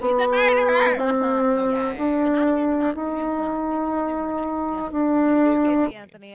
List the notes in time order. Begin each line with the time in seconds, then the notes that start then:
0.00 B3
0.96 C4
1.98 D4
2.95 D#4
4.91 D4